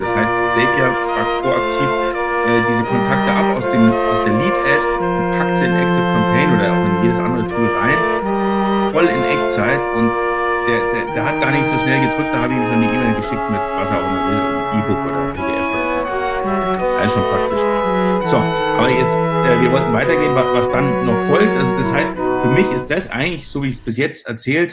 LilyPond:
<<
  \new Staff \with { instrumentName = "oboe" } { \time 4/4 \tempo 4 = 84 d''4. dis''8 f''4 d''4 | dis''4 f''8 dis''8 d''4 c''4~ | c''2~ c''8 d''4 dis''8~ | dis''8 f''4 d''2 g''8~ |
g''4. gis''4 e''4.~ | e''4. gis''4 fis''8 e''8 dis''8~ | dis''8 e''4 fis''4 e''4. | dis''4 cis''2 b'4 | }
  \new Staff \with { instrumentName = "saxophone" } { \time 4/4 ais'2 c''4 ais'4~ | ais'4 c''4. ais'4. | a'2~ a'8 ais'4.~ | ais'8 c''4 ais'2~ ais'8~ |
ais'4. gis'2~ gis'8~ | gis'4. cis''2 b'8~ | b'2.~ b'8 ais'8 | b'4. ais'16 gis'16 ais'4 fis'4 | }
  \new Staff \with { instrumentName = "saxophone" } { \time 4/4 f'1 | g'4 f'2.~ | f'2.~ f'8 g'8~ | g'8 f'2. dis'8~ |
dis'2~ dis'8 cis'4.~ | cis'4. e'4 fis'4.~ | fis'8 gis'4 a'4. gis'4 | fis'2~ fis'8 e'8 dis'4 | }
  \new Staff \with { instrumentName = "cello" } { \time 4/4 ais,4 ais4 a4 ais4 | g4 a4 ais4 f4~ | f2~ f8 ais8 a8 g8~ | g8 a4 ais2 dis8~ |
dis8 dis'4 c'4 cis'4.~ | cis'8 cis4 cis'8 b8 ais8 g16 fis16 b8 | a8 gis8 fis8 e8 dis8 e4. | b,4 fis2 b,4 | }
>>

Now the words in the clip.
Das heißt, Zapier fragt proaktiv äh, diese Kontakte ab aus, dem, aus der Lead-Ad und packt sie in Active Campaign oder auch in jedes andere Tool rein, voll in Echtzeit. Und der, der, der hat gar nicht so schnell gedrückt, da habe ich ihm schon die E-Mail geschickt mit was er auch immer will, E-Book oder PDF oder keine Ahnung was. Ne? Alles schon praktisch. So, aber jetzt, äh, wir wollten weitergehen, was, was dann noch folgt. Also das heißt, für mich ist das eigentlich, so wie ich es bis jetzt erzählt